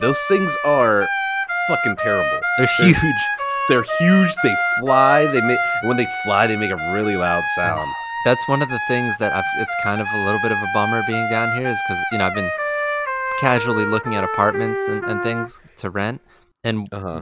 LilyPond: \new Staff \with { instrumentName = "trumpet" } { \time 4/4 \tempo 4 = 124 d''2 g''4 f''4 | dis''4 f''4 gis''4 cis''4 | dis''4 f''4 dis''4 f''4 | fis''2 f''8 fis''8 gis''4 |
ais''2 gis''4 g''4 | f''8 g''16 gis''4~ gis''16 g''4 f''4 | g''4 f''8 dis''8 d''4 c''4 | ais'4 a'4 g'4 f'4 | }